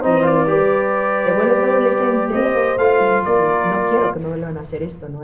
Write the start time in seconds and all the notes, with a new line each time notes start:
0.00 C4 D#4 C5 D#5
0.22 F4 D5
0.46 G3 G4 B4
2.31 C4 C5 D#5
2.54 A#3
2.77 A3 F4 F5
3.24 A#3 A#4 D5